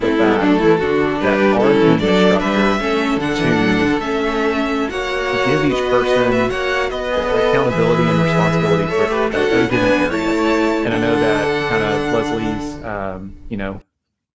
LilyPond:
<<
  \new Staff \with { instrumentName = "violin" } { \time 4/4 \tempo 4 = 150 a'2. b'4 | a'4 d''4 e''2 | fis''2 e''2~ | e''16 fis''2 dis''4. e''16~ |
e''16 fis''4 dis''2 e''8.~ | e''2.~ e''16 fis''8.~ | fis''16 gis''4 a''2 fis''8.~ | fis''1 | }
  \new Staff \with { instrumentName = "violin" } { \time 4/4 e'4 d'8 e'8 fis'4 g'4 | e'4 a'4 b'4 a'4~ | a'1~ | a'16 cis''2 b'4.~ b'16~ |
b'16 cis''4 b'2~ b'8.~ | b'2~ b'16 cis''8 b'8 a'8.~ | a'16 b'4 cis''2 a'8.~ | a'1 | }
  \new Staff \with { instrumentName = "viola" } { \time 4/4 c'8 b8 a4 d'2 | cis'4 d'2 cis'4 | d'2 cis'2~ | cis'16 fis'2.~ fis'8.~ |
fis'4.~ fis'16 gis'8 a'4 gis'8.~ | gis'2~ gis'16 a'8 g'8 fis'8 e'16~ | e'16 d'4 e'2 d'8.~ | d'1 | }
  \new Staff \with { instrumentName = "cello" } { \time 4/4 a8 g8 fis8 e8 d4 g4~ | g8 e8 fis4 g4 a4 | d8 e8 fis8 d8 a2~ | a16 ais2 b4.~ b16~ |
b16 ais4 b2 e8.~ | e2~ e16 a4 d'8 cis'16~ | cis'16 b4 a2 d8.~ | d1 | }
>>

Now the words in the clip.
the fact that our team is structured to give each person accountability and responsibility for a, a given area. And I know that kind of Lezlie's, um, you know,